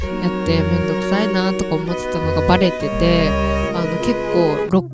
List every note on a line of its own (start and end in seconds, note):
0.00 1.86 F#3
0.00 2.80 F#4
0.00 1.87 A#4
0.00 1.85 C#5
1.86 2.79 B3
1.86 2.79 B4
1.86 4.68 D#5
2.79 3.73 G3
2.79 4.21 A#4
2.79 3.73 C#5
3.73 4.67 G#3
3.73 4.67 B4
4.23 4.69 G#4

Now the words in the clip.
やってめんどくさいなとか思ってたのがバレててあの結構